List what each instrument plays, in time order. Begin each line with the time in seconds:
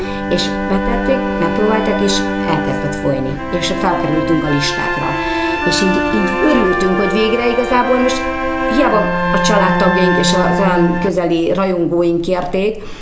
0.00 cello G3 D4, oboe B4 G5
3.35 cello C4 E4, oboe C5
4.44 cello F4, oboe A5
5.00 cello E4
5.60 cello D4, oboe D5
6.14 cello C4
6.66 cello A#3, oboe G5
7.77 cello C4 E4, oboe C5
8.90 cello F3 F4, oboe A5